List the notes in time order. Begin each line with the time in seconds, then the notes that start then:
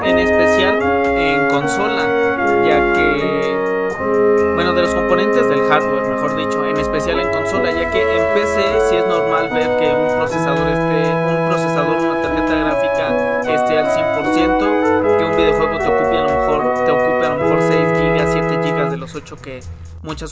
0.00 C4 D#4 G#4 D#5
0.77 C#4 F5
1.60 A#3 A#4 F#5
2.36 G#3 F4 F5
3.18 F#3 A#4 D#5
3.96 G#3 C4 G#4
7.12 C#4 E4 E5
7.54 B3
7.91 A3 C#5
8.28 G#3
8.70 A3 F#5
9.49 B3 D#4 B4
10.30 E3 E4 G#5
11.85 E4
12.28 D#4
12.65 C#4 C#5
13.07 B3
13.44 F#4 D#5 F#5
13.82 C#4 E4
14.23 D#4 F#4 B4
14.62 G#4
14.82 A4
15.02 G#3 G#4 E5
15.78 A#3 F#4 C#5
16.58 B3 B4 D#5
17.37 E3 G#4 E5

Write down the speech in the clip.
en especial en consola, ya que bueno, de los componentes del hardware, mejor dicho, en especial en consola, ya que en PC sí es normal ver que un procesador esté, un procesador, una tarjeta gráfica esté al 100%, que un videojuego te ocupe a lo mejor te ocupe a lo mejor 6 GB, 7 GB de los 8 que muchas